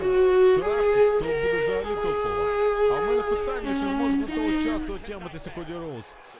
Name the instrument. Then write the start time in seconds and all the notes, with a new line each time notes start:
viola
0.00 F#4
0.61 G#4
1.24 A#4
1.83 G#4
3.63 C#4
4.28 D#4